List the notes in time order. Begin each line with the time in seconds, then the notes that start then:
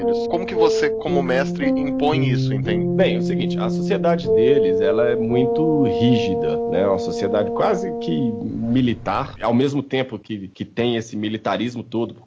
0.00 A#3
0.53 A3
1.07 F3
1.60 C4
2.11 C3
2.65 F3
4.23 A3
5.29 A#3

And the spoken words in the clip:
Eles, como que você, como mestre, impõe isso, entende? Bem, é o seguinte, a sociedade deles, ela é muito rígida, né? Uma sociedade quase que militar, ao mesmo tempo que, que tem esse militarismo todo por